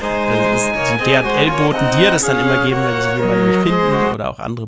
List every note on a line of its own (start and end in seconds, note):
0.00 0.73 G#3
0.00 0.98 D#4
0.00 0.73 C5
0.00 1.73 G#5
0.73 0.99 A#3
0.73 0.98 C#5
0.98 1.23 C4
0.98 1.23 G#4
0.98 1.22 D#5
1.23 1.47 G#3
1.23 1.46 F#4
1.23 1.47 C5
1.46 1.71 A#3
1.46 1.70 F4
1.46 1.70 C#5
1.70 2.20 C4
1.70 2.21 D#4
1.70 2.19 D#5
1.70 2.23 F#5
2.21 2.69 C#4
2.21 2.70 G#4
2.21 3.65 C#5
2.21 2.71 F5
2.70 3.19 A#3
2.70 3.17 F#4
2.70 3.20 F#5
3.17 3.66 F#3
3.17 3.66 A#4
3.17 4.14 D#5
3.65 4.14 G#3
3.65 3.92 G#4
3.65 4.14 C5
3.92 4.14 F#4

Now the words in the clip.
äh, die DHL-Boten dir das dann immer geben, wenn sie jemanden nicht finden oder auch andere